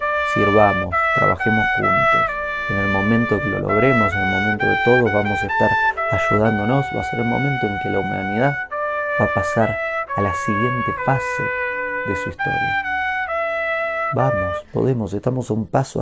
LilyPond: \new Staff \with { instrumentName = "trumpet" } { \time 4/4 \tempo 4 = 131 d''2 e''4 fis''4 | e''4 d''2. | e''4 fis''4 g''4 fis''8 g''8 | a''4 e''4 fis''2~ |
fis''2. d''4~ | d''4 e''4 cis''2 | b'2. g''4 | fis''4 e''2 d''4 | }